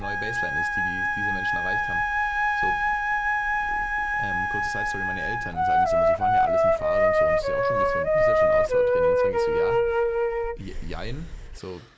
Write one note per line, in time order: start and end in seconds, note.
0.00 5.53 G#5
5.53 5.84 F#5
5.84 6.16 E5
6.18 6.46 F#5
6.46 6.77 E5
6.78 7.41 D#5
7.42 8.04 C#5
8.04 8.67 D#5
8.69 9.32 B4
9.32 10.58 A#4